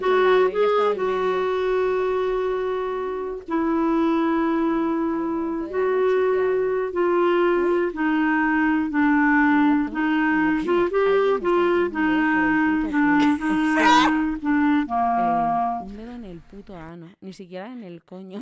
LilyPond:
\new Staff \with { instrumentName = "clarinet" } { \time 4/4 \tempo 4 = 121 fis'4 gis'4 fis'2~ | fis'2. e'4~ | e'2.~ e'8 fis'8~ | fis'2 f'2 |
dis'2 d'2 | dis'4. f'8 g'4 f'4 | dis'2 d'4 dis'4~ | dis'4 d'4 ais2 | }